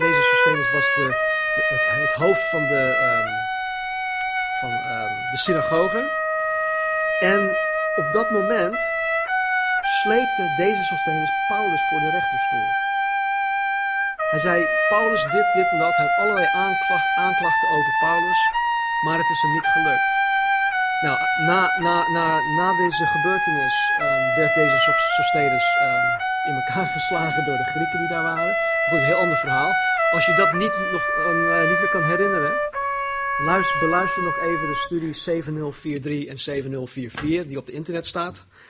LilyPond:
\new Staff \with { instrumentName = "trumpet" } { \time 4/4 \tempo 4 = 55 b'8 cis''8 dis''4 e''4 fis''4~ | fis''4 dis''2. | e''8 fis''8 g''2.~ | g''4 dis''4 f''4 g''4 |
a''4 ais''4 g''4 fis''4 | ais''4 gis''4 e''4 f''4 | fis''2 e''4 fis''8 e''8 | d''2 cis''2 | }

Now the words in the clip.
Deze Sostenus was de, de het, het, hoofd van de, um, van, um, de synagoge. En op dat moment sleepte deze Sostenus Paulus voor de rechterstoel. Hij zei, Paulus dit, dit en dat. Hij had allerlei aanklachten over Paulus, maar het is hem niet gelukt. Nou, na, na, na, na deze gebeurtenis um, werd deze Sostenus um, in elkaar geslagen door de Grieken die daar waren. Maar goed, een heel ander verhaal. Als je dat niet, nog, uh, niet meer kan herinneren, luister, beluister nog even de studie 7043 en 7044 die op het internet staat.